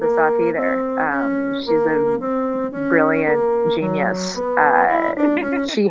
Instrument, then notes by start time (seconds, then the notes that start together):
bassoon
0.00 A#3
0.55 C4
1.08 C#4
1.66 A#3
2.19 C4
2.71 C#4
3.25 A#3
3.80 F#3
4.33 B3
4.88 E4
5.16 D4
5.40 C#4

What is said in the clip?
this off either. Um, she's a brilliant genius. Uh, she